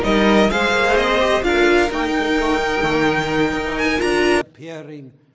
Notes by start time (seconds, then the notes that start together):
0.00 G3 D#4 A#4 D#5
0.50 G#3 G#4 C5 F5
0.71 A#3
0.95 C4 D#5
1.19 G4
1.42 D4 F4 A#4 F5
1.89 D#4 G5
2.83 D#3
3.52 D#4
3.77 G#5
3.97 D4 F4 A#5